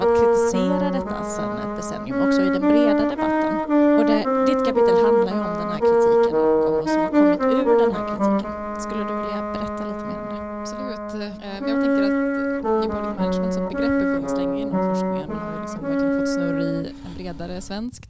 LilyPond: \new Staff \with { instrumentName = "bassoon" } { \time 4/4 \tempo 4 = 114 ais4 fis4 gis2 | cis'4 d'4 dis'4 d'4 | c'4 ais4 gis4 ais4 | dis4 dis'8 d'8 c'8 ais8 gis8 g8 |
gis1~ | gis2 cis'2 | a8 gis8 fis4 cis'4 cis4 | fis4 gis4 cis'2 | }